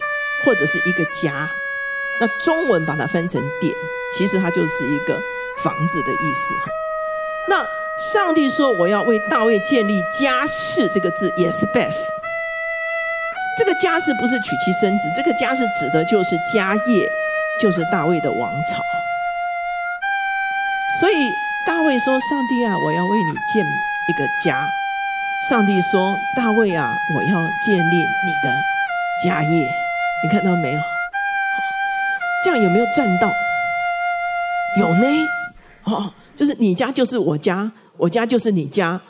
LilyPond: \new Staff \with { instrumentName = "trumpet" } { \time 4/4 \tempo 4 = 54 d''4 cis''2 b'4~ | b'4 cis''4 dis''2~ | dis''2. e''4 | fis''4 f''2 dis''4 |
f''2 g''4 gis''4 | ais''4 gis''4 g''2 | gis''4 g''4 f''2 | g''4 f''2. | }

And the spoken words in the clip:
或者是一个家。那中文把它翻成殿，其实它就是一个房子的意思哈。那上帝说我要为大卫建立家室，这个字也是 Beth。这个家室不是娶妻生子，这个家是指的就是家业，就是大卫的王朝。所以大卫说：“上帝啊，我要为你建。”一个家。上帝说：“大卫啊，我要建立你的家业。”你看到没有？好，这样有没有赚到？有呢。哦，就是你家就是我家，我家就是你家。